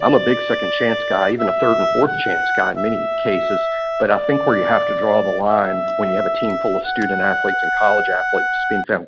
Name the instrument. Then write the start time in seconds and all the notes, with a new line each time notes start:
clarinet
0.00 D5
1.38 E5
2.05 F#5
2.74 E5
4.06 D5
5.47 E5
6.83 F#5